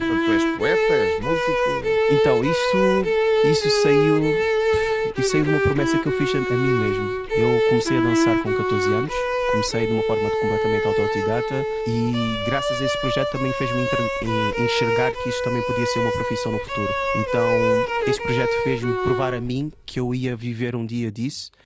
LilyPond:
\new Staff \with { instrumentName = "violin" } { \time 4/4 \tempo 4 = 99 e'4 a'4 b'4 a'4 | b'4 a'4 gis'4 a'4~ | a'8 g'16 fis'16 g'8 e'8 fis'2 | a'4 e'4 fis'4 b'4 |
a'1 | d''2 cis''4. b'8 | ais'4 b'2~ b'8 cis''8~ | cis''8 b'4 ais'16 gis'16 ais'4 fis'4 | }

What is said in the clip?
portanto, tu és poeta, és músico. Então, isso, isso saiu isso saiu de uma promessa que eu fiz a, a, mim mesmo. Eu comecei a dançar com 14 anos, comecei de uma forma completamente autodidata e graças a esse projeto também fez-me enxergar que isso também podia ser uma profissão no futuro. Então, esse projeto fez-me provar a mim que eu ia viver um dia disso.